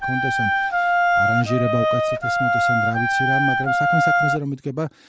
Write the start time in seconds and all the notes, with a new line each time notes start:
0.00 G5
0.71 F5
1.45 D#5
2.21 F5
2.93 G5
3.64 F5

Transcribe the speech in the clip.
კონდეს, ან არანჟირება უკეთესად ესმოდეს, ან რა ვიცი რა, მაგრამ საქმე საქმეზე რომ მიდგება